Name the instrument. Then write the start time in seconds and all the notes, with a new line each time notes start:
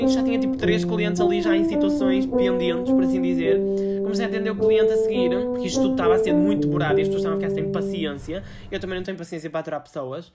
tuba
0.00 C4
0.62 F3
1.18 F4
1.42 E4
1.71 D4
1.99 C4
2.31 B3
2.86 C4
3.43 G3
4.58 A3
5.14 B3
5.74 C4
6.02 A3
6.27 D4
6.56 D3
6.88 G3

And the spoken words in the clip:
e já tinha tipo três clientes ali já em situações pendentes, por assim dizer. Comecei a atender o cliente a seguir, porque isto tudo estava a ser muito demorado e as pessoas estavam a ficar sem paciência. Eu também não tenho paciência para aturar pessoas.